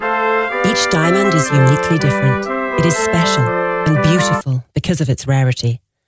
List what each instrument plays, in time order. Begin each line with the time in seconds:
0.00 bassoon A3, trombone A4, trumpet C5 F5
0.49 bassoon B3, trombone G4, trumpet D5
1.01 bassoon C4, trumpet E5
1.23 trumpet C5
1.44 bassoon F3, trombone A4, trumpet D5
1.98 bassoon G3, trombone G4, trumpet B4
2.44 bassoon C4, trumpet C5 E5
2.70 bassoon B3
2.94 bassoon A3, trombone A4
3.20 bassoon G3
3.42 bassoon F3, trumpet D5
3.93 bassoon G3, trombone G4, trumpet B4
4.16 trombone F4, trumpet A4